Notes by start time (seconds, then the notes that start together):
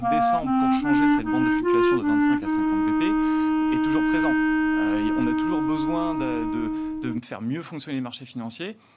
0.00 A#3
0.41 C4
0.80 D4
1.21 D#4
1.61 F4
1.99 D4
2.40 D#4